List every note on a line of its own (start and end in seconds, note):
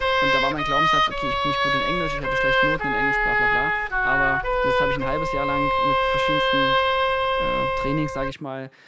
0.00 0.54 C5
0.57 1.10 D#5
1.10 2.21 C#5
2.22 2.78 C5
2.79 3.90 G#4
3.90 4.43 F#4
4.43 4.99 B4
4.99 8.32 C5